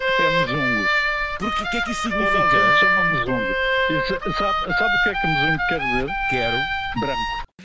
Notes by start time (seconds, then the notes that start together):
0.00 C5
0.46 D5
1.41 D#5
1.63 F5
1.85 D#5
2.10 D5
3.26 C5
4.21 D#5
4.68 F5
5.13 G5
5.58 F5
5.78 G#5
6.07 G5
6.96 A#5